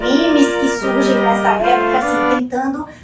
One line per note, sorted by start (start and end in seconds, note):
0.00 0.79 A#3
0.00 0.78 F4
0.00 1.61 A#4
0.00 0.78 D5
0.79 1.59 G3
0.79 1.59 G4
0.79 1.61 D#5
1.59 2.01 A3
1.59 1.99 F4
1.59 2.01 C5
1.59 2.40 F5
2.01 2.40 B3
2.01 2.40 D4
2.01 2.40 D5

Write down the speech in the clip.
Memes que surgem nessa época, assim, tentando